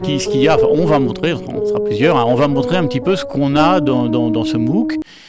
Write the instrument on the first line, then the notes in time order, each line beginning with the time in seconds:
tuba
0.00 F#3
0.24 G#3
0.53 A3
0.77 G#3
1.02 F#3
1.54 G#3
2.00 A#3
2.51 B3
3.01 C#4
3.55 D4
4.04 D#4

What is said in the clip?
qui- ce qu'il y a. Enfin, on va montrer, on sera plusieurs, hein, on va montrer un petit peu ce qu'on a dans, dans, dans ce MOOC.